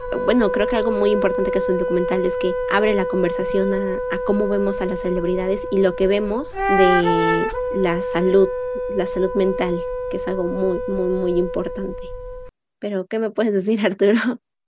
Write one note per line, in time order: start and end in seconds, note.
0.00 6.50 B4
6.52 7.02 G4
7.03 7.52 A4
7.52 12.49 B4